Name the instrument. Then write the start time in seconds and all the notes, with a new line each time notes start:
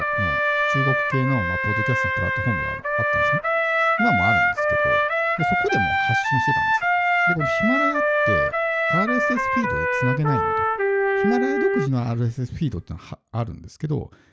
trumpet
0.00 D5
1.11 C5
2.84 D5
3.43 E5
3.98 F5
4.56 D5
5.09 E5
5.39 F5
5.68 G5
6.24 A5
6.81 F5
7.39 E5
7.93 D5
8.52 E5
9.06 D5
9.36 C5
9.62 B4
10.24 A4
10.78 G4